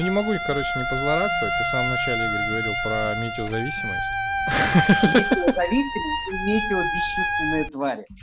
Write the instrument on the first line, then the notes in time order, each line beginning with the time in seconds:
violin
0.00 F5
3.51 G5
5.60 A#5
6.31 G#5